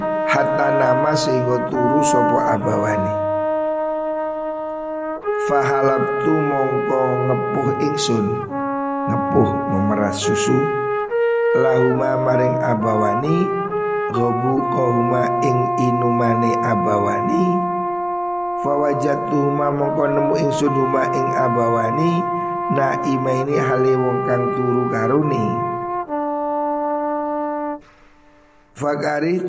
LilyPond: \new Staff \with { instrumentName = "trombone" } { \time 4/4 \tempo 4 = 69 dis'2 d'4 dis'4~ | dis'2 gis'2~ | gis'4.~ gis'16 cis'2 gis'16~ | gis'8. ais'4 dis'4 f'8 g'8 gis'16~ |
gis'16 fis'8 f'2.~ f'16~ | f'2~ f'8. dis'4 f'16~ | f'2. g'4~ | g'4 f'4 d'2 | }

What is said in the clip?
hatta nama sehingga turu sopo abawani. Fahalabtu mongko ngepuh ingsun. Ngepuh memeras susu. Lahuma maring abawani Gobu kohuma ing inumane abawani Fawajatuhuma mongko nemu ingsun huma ing abawani. Na ima ini hale wong kang turu karuni. Fakari